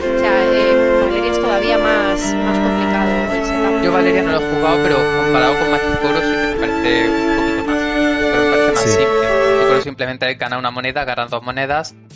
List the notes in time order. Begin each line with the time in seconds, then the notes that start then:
0.00 A3 C4 F4 C5
1.09 A#3 D5
1.65 D4
2.19 G3 A#4 E5
3.27 A3 C#4 A4
4.37 D3 D4 F#5
5.44 D4
6.00 G5
6.56 C#4 E4 A5
7.65 D4 F#5
8.16 A4 D5
8.73 A3 C#5 E5
9.27 G4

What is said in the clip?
O sea, eh, Valeria es todavía más, más complicado el setup. Yo Valeria no lo he jugado, pero comparado con Machicoro sí que me parece un poquito más. Pero me parece más Sí. simple. Machicoro simplemente gana una moneda, gana dos monedas,